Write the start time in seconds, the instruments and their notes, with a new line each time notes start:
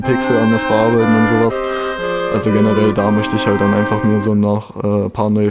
0.01 bassoon C3, clarinet C4, oboe C5, flute G5
0.22 clarinet D4
0.49 bassoon C4, clarinet D#4
0.96 bassoon B3, clarinet D4, oboe D5, flute F5
1.46 bassoon C4, clarinet G4, oboe C5, flute D#5
1.96 bassoon F3, clarinet G#4, flute D5
2.45 bassoon G3, clarinet G4, oboe B4
2.70 clarinet F4
2.95 bassoon C3, clarinet D#4, oboe G4, flute C5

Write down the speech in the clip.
Pixel anders bearbeiten und sowas. Also generell da möchte ich halt dann einfach mir so noch ein äh, paar neue